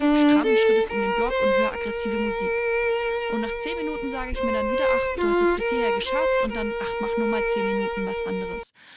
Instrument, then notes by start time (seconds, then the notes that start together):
violin
0.00 D4
0.43 A4
0.88 A#4
1.29 C5
1.71 A#4
4.35 C5
5.17 F4
5.59 A#4
6.05 C5
6.48 A#4